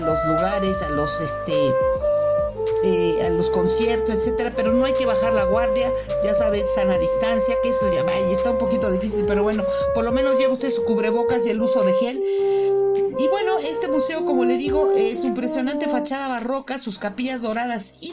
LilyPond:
\new Staff \with { instrumentName = "horn" } { \time 4/4 \tempo 4 = 119 e''4 d''2 c''4 | d''4 a'2.~ | a'4 c''2. | d''4 c''2.~ |
c''2 gis'4 cis''4 | c''4 ais'2 c''4 | g'2 c''8 a'8 ais'8 c''8 | f'4 g'4 f'8 dis'8 d'4 | }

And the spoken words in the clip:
los lugares, a los este eh, a los conciertos, etcétera, pero no hay que bajar la guardia, ya sabes, sana distancia, que eso ya vaya, está un poquito difícil, pero bueno, por lo menos lleva usted su cubrebocas y el uso de gel. Y bueno, este museo, como le digo, es impresionante fachada barroca, sus capillas doradas y